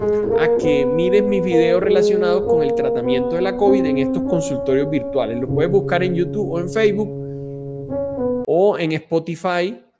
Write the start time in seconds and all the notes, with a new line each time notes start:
0.00 G#3
0.30 A#3
0.63 B3
1.50 A#3
1.82 G#3
2.45 A#3
3.03 B3
3.65 C4
4.25 C#4
5.49 C#3
7.89 C#4
8.17 B3